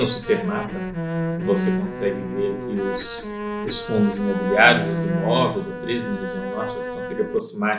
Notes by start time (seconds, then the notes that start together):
0.03 B3
0.23 A#3
0.44 G#3
0.71 F#3
0.93 E3
1.42 F#3
1.84 B2
2.77 B3
3.02 A#3
3.22 G#3
3.70 A#3
4.16 B3
4.63 E3
5.53 B3